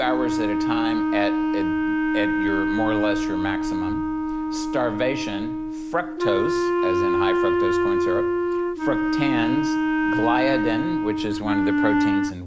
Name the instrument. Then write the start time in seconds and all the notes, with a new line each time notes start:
clarinet
0.00 D#4
6.17 F4
8.76 D#4
11.42 D4